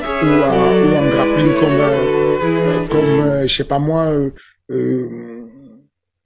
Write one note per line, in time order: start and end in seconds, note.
0.00 0.48 C#4
0.00 0.50 G#4
0.00 0.25 C#5
0.00 0.48 E5
0.25 0.49 B4
0.48 0.96 F#3
0.48 0.98 F#4
0.48 0.97 A4
0.48 1.45 D5
0.97 1.46 G#3
0.97 1.69 E4
0.97 1.67 B4
1.45 1.92 A3
1.45 1.91 C#5
1.67 1.81 F#4
1.67 2.38 A4
1.81 1.93 G4
1.91 2.40 D3
1.91 2.40 F#4
1.91 2.86 B4
2.39 2.88 E3
2.39 2.64 E4
2.39 2.86 G#4
2.64 2.88 D4
2.86 3.37 A2
2.86 3.38 C#4
2.86 3.37 E4
2.86 3.34 A4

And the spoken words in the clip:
ou, ou en grappling comme, euh, comme je sais pas moi,